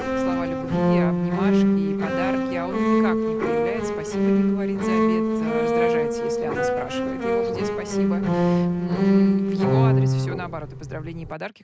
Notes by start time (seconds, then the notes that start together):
0.00 C4
0.70 F3
1.34 G3
2.06 C4
2.72 A3
3.44 A#3
3.77 G#3
4.11 G3
4.81 A3
5.46 A#3
6.54 B3
6.88 C4
7.19 A#3
7.59 G#3
7.90 G3
8.25 F3
8.95 G3
9.62 C3